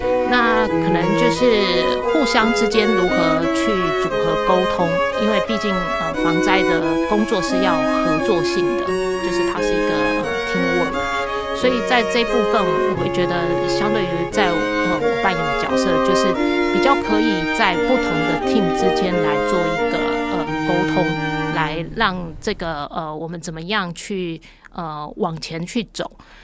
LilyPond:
<<
  \new Staff \with { instrumentName = "violin" } { \time 4/4 \tempo 4 = 88 b'4. cis''8 dis''4 f''4 | fis''4 e''4 dis''4 cis''8 dis''8 | e''4 fis''4 gis''2~ | gis''4 ais''4 gis''4 fis''4 |
f''8 dis''2~ dis''8 cis''4~ | cis''4 fis''4 f''4 dis''4 | f''4 g''4 f''4 dis''4 | f''2 g''2 | }
  \new Staff \with { instrumentName = "flute" } { \time 4/4 fis'4 gis'8 ais'8 b'2 | cis''8 dis''8 cis''4 c''4 cis''8 c''8 | cis''4 b'4. cis''8 dis''4 | cis''2 c''4 cis''4~ |
cis''2 c''4 gis'4~ | gis'4 c''4 cis''4 c''4 | ais'2~ ais'8 gis'8 g'4 | c''4 ais'2. | }
  \new Staff \with { instrumentName = "viola" } { \time 4/4 dis'4 e'4 fis'4 gis'4 | fis'8 dis'8 e'8 fis'8 gis'2~ | gis'4 fis'4 e'4 dis'4 | f'4 fis'8 f'8 dis'4 ais'4 |
gis'4 ais'4 gis'8 fis'8 f'4~ | f'4 dis'4 ais'8 gis'8 g'4 | f'4 dis'4 d'4 dis'4~ | dis'4 d'4 dis'4 d'4 | }
  \new Staff \with { instrumentName = "tuba" } { \time 4/4 b4 e4 b4 ais8 gis8 | ais8 c'8 cis'4 gis4 cis'4~ | cis'4 dis'4 e'4 c'4 | cis'4 fis4 gis4 ais8 c'8 |
cis'4 fis4 gis4 cis4~ | cis4 gis4 ais4 c'4 | d'4 dis'4 ais4 c'8 ais8 | gis4 ais4 dis2 | }
>>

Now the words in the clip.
那可能就是互相之间如何去组合沟通，因为毕竟呃防灾的工作是要合作性的。就是它是一个呃 teamwork，所以在这部分我会觉得，相对于在呃我扮演的角色，就是 比较可以在不同的 team 之间来做一个呃沟通，来让这个呃我们怎么样去呃往前去走。